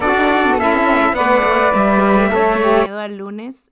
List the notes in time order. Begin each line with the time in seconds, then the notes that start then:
0.00 D4 F#4 A4 D5
0.58 C#4 E4 E5
1.12 B3 B4 D5 F#5
1.44 A3
1.74 G3 E5
2.28 A3 A4 C#5
2.61 G4